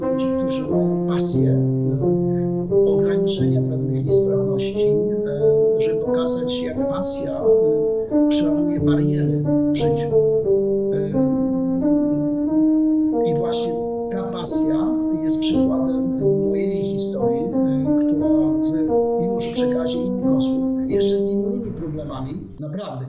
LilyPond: \new Staff \with { instrumentName = "tuba" } { \time 4/4 \tempo 4 = 89 c'4 f4 c4 f4 | g4 c4 g4 gis4 | a4 b4 cis'4 a4 | d'4 d4 d'8 ais8 a8 g8~ |
g8 c'4 d'4 dis'4 ais8~ | ais4. dis'4. c'4 | g4. ais8 c'8 d'8 dis'4 | ais4 b4 c'4 g4 | }